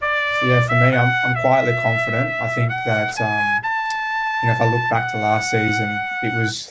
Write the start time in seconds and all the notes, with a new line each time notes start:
0.01 D5
0.68 E5
0.91 F#5
1.35 E5
2.69 F#5
3.15 G#5
3.62 A5
4.94 F#5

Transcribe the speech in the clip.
for, yeah, for me, I'm I'm quietly confident. I think that um, you know, if I look back to last season, it was